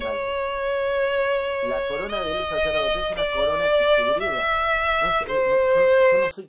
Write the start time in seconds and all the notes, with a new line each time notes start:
0.00 C#5
2.09 D#5
3.16 D5
4.20 E5
5.28 C5